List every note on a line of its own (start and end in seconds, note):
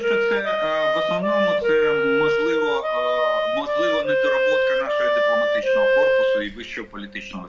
0.00 0.40 A#4
0.43 1.21 D#5
1.21 1.61 D5
1.61 2.81 A#4
2.81 3.62 D#5
3.65 4.04 D5
4.04 4.85 C5
4.85 5.63 D5
5.63 6.43 C5